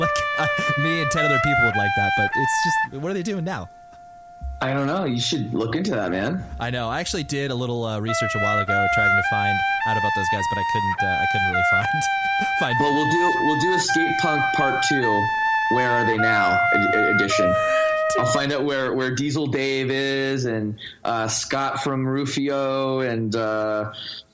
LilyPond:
\new Staff \with { instrumentName = "trumpet" } { \time 4/4 \tempo 4 = 104 d''2 e''8 f''8 g''4 | a''4 f''2.~ | f''1~ | f''2 e''4 f''4 |
g''4 a''4 ais''4 g''4 | f''8 g''4. a''2 | g''2 a''2 | f''2 dis''2 | }